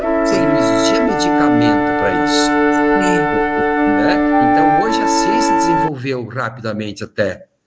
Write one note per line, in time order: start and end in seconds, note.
0.00 1.07 C#4
0.00 1.09 E4
0.00 5.88 A4
0.00 1.07 E5
1.07 2.14 D4
1.07 4.84 D4
1.07 4.29 F#5
2.16 3.75 D3
3.75 4.82 D4
4.30 4.83 G5
4.82 5.88 C#4
4.82 5.88 E4
4.82 5.88 A5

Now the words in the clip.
Sim. Porque não existia medicamento para isso. O, o, né? Então, hoje a ciência desenvolveu rapidamente até